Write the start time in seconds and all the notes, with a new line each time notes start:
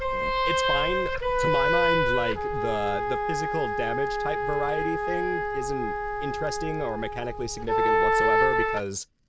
0.00 C5
1.21 B4
2.35 G#4
7.67 A4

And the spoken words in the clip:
Mm-hmm. It's fine to my mind. Like the the physical damage type variety thing isn't interesting or mechanically significant whatsoever because